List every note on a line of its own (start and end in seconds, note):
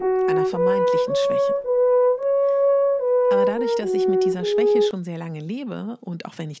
0.00 0.53 F#4
0.53 1.07 B4
1.07 1.61 C#5
1.64 2.18 B4
2.18 2.99 C#5
2.99 3.54 B4
3.55 3.82 A#4
3.82 4.36 F#4
4.39 4.91 G#4